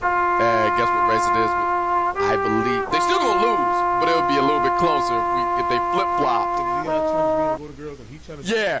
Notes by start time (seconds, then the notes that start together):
0.02 F4
2.15 G4
2.90 F4
6.86 D#4